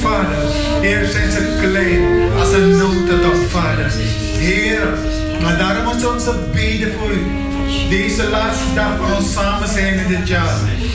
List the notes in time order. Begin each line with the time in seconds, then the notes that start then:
0.00 D4
1.14 D#4
1.75 F4
2.30 G4
2.89 F4
3.50 D#4
7.05 C#4
8.20 C4